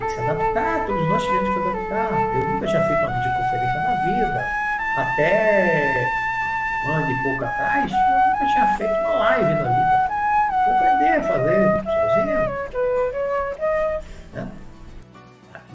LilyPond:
\new Staff \with { instrumentName = "flute" } { \time 4/4 \tempo 4 = 137 a'2 b'2 | a'2 e''4 fis''4~ | fis''2 gis''4 a''4~ | a''1~ |
a''4 gis''4 fis''4 gis''4 | e''2 fis''4 gis''4 | fis''4. e''8 dis''4 e''4 | dis''8 cis''8 b'4 cis''4 dis''4 | }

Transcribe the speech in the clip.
que se adaptar, todos nós tivemos que se adaptar. Eu nunca tinha feito uma videoconferência na vida. Até um ano e pouco atrás, eu nunca tinha feito uma live na vida. Fui aprender a fazer sozinho. Né? Aqui